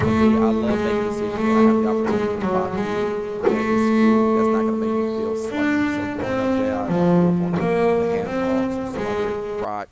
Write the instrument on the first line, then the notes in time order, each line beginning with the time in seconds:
double bass
0.00 A3
0.69 G#3
1.37 A3
2.09 G#3
2.42 F#3
2.76 G#3
3.47 A3
5.50 D4
6.22 C4
6.88 F3
7.59 A#3
8.26 C4
8.96 G#3